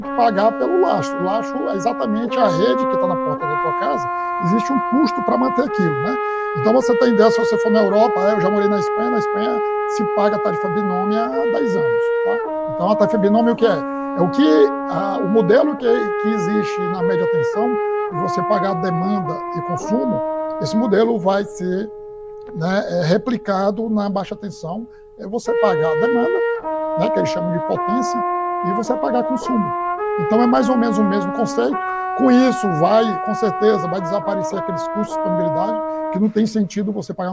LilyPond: \new Staff \with { instrumentName = "trombone" } { \time 4/4 \tempo 4 = 53 cis'2 c'4 f'4~ | f'4 gis'4 ais'4 gis'4~ | gis'2 ais'4 dis'4 | cis'2 gis'4 ais'8 gis'8 |
f'8 fis'8 f'8 dis'4 gis'4.~ | gis'2~ gis'8 ais'4 dis'8~ | dis'8 f'4 dis'8 f'8 gis'8 cis'4 | fis'2 e'16 dis'16 e'8 dis'4 | }